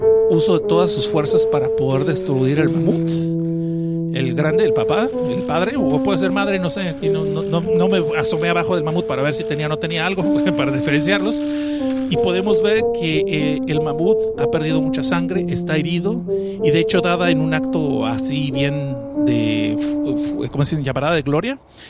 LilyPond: \new Staff \with { instrumentName = "tuba" } { \time 4/4 \tempo 4 = 94 a4 gis4 a4 fis4 | e2. a4 | b4 c'4 cis'4 g4 | a1 |
d'2~ d'8 c'8 ais8 a8 | ais8 g8 c'8 ais8 a8 ais8 c'4 | f4. g8 a8 ais8 c'4~ | c'4 cis'4 d'2 | }